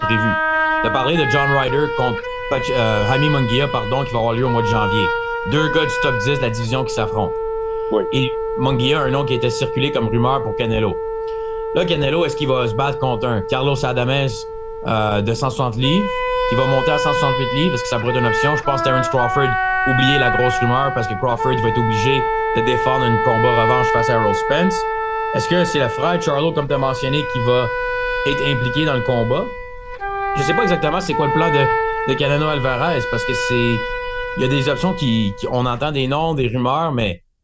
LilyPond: \new Staff \with { instrumentName = "oboe" } { \time 4/4 \tempo 4 = 54 dis'4 gis'8 ais'8 b'2 | ais'4 b'4 a'2~ | a'1~ | a'2~ a'16 b'4.~ b'16~ |
b'16 a'8 e'8 fis'2 a'8.~ | a'1 | b'2. g'4 | a'4 b'2. | }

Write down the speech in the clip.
prévu. Tu as parlé de John Ryder contre euh, Jaime Munguia, pardon, qui va avoir lieu au mois de janvier. Deux gars du top 10 de la division qui s'affrontent. Oui. Et Munguia, un nom qui était circulé comme rumeur pour Canelo. Là, Canelo, est-ce qu'il va se battre contre un Carlos Adames euh, de 160 livres, qui va monter à 168 livres? Est-ce que ça pourrait être une option? Je pense Terence Crawford, oublier la grosse rumeur parce que Crawford va être obligé de défendre un combat revanche face à Errol Spence. Est-ce que c'est le frère Charlo, comme tu as mentionné, qui va être impliqué dans le combat? Je sais pas exactement c'est quoi le plan de, de Canano Alvarez parce que c'est. Il y a des options qui, On entend des noms, des rumeurs, mais